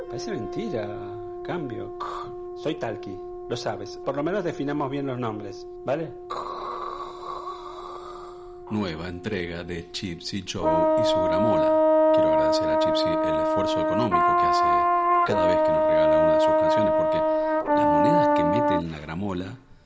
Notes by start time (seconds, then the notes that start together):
0.00 F4
10.62 D#4
14.11 F4
15.29 D#4
17.66 D4